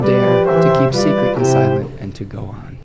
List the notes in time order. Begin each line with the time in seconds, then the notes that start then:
0.00 G3 G4 B4 D5
0.23 F3
0.45 C5 E5
0.51 E3
0.70 C3
0.90 G3 F4 B4 D5
1.04 E4
1.16 F4
1.36 C3 E4 G4 C5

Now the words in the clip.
dare, to keep secret and silent, and to go on.